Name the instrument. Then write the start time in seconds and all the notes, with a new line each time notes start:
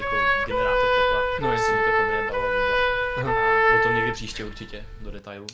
oboe
0.00 C#5
0.49 B4
1.41 A4
2.32 B4
3.26 A4